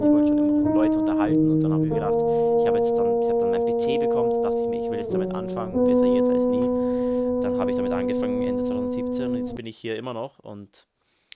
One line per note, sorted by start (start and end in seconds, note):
0.00 0.64 D4
0.64 1.26 D#4
1.26 1.89 D#3
1.90 5.09 A#3
5.10 5.73 F#3
5.73 9.56 B3